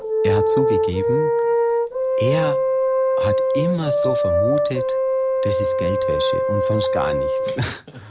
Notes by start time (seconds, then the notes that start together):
0.00 A4
0.93 A#4
1.90 C5
3.82 D5
4.74 C5